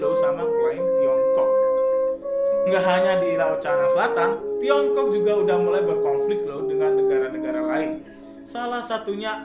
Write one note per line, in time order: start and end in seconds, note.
0.00 0.36 C5
0.38 0.74 A#4
0.76 2.20 C5
2.21 3.65 C#5
3.65 4.02 C5
4.02 4.38 A#4
4.39 6.56 G#4
6.57 7.28 G4
7.28 8.01 D#4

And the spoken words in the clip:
loh sama klaim Tiongkok. Nggak hanya di Laut Cina Selatan, Tiongkok juga udah mulai berkonflik loh dengan negara-negara lain. Salah satunya